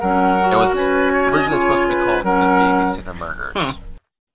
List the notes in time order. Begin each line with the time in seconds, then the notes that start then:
0.00 F#3 C#4 A#4 F#5
0.40 F#4
0.72 C#4 B4 G#5
1.12 C#5
1.32 D#5
1.48 C#3 F4 C#5
1.88 B4
2.23 F#3 C#4 A#4 F#5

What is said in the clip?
it was originally supposed to be called the Babysitter Murders. Huh.